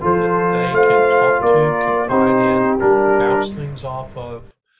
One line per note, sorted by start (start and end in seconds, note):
0.00 0.71 F3
0.00 2.07 F4
0.00 0.70 A4
0.00 0.74 C5
0.71 1.40 A3
0.71 1.42 C5
0.71 1.42 F5
1.41 2.10 A#3
1.41 2.09 A#4
1.41 2.08 D5
2.08 2.79 C4
2.08 2.79 D#4
2.08 3.47 G4
2.08 2.77 C5
2.80 3.51 G3
2.80 3.49 D4
2.80 3.49 A#4